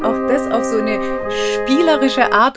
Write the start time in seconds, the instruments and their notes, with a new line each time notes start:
0.00 tuba C4, trombone G4, horn C5, trumpet D#5
1.21 tuba G#3, trombone G#4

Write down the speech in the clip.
auch das auf so eine spielerische Art